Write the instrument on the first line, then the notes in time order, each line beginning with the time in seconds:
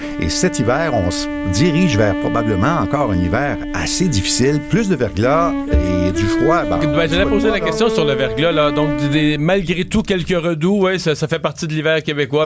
viola
0.00 D4
5.20 C#4
5.67 D4
6.14 E4
6.60 D4
7.07 C#4
7.57 A3
8.50 D4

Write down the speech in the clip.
Et cet hiver, on se dirige vers probablement encore un hiver assez difficile. Plus de verglas et du froid. Ben, Ben, J'allais poser pas, la là. question sur le verglas. Là. Donc, des, malgré tout, quelques redoux, ouais, ça, ça fait partie de l'hiver québécois.